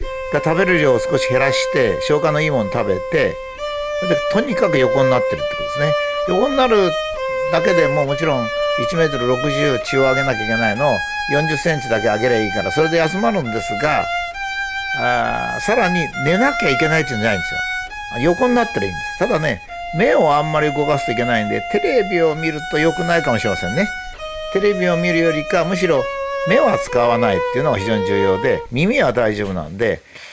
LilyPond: \new Staff \with { instrumentName = "violin" } { \time 4/4 \tempo 4 = 67 c''1 | d''4 c''4 d''4 dis''4 | c''4 d''4 dis''4 f''8 g''8 | gis''4 g''2 f''4 |
g''4 gis''4 f''4 fis''4 | gis''2 f''2~ | f''4 fis''2 dis''4~ | dis''4 cis''4 b'4 ais'4 | }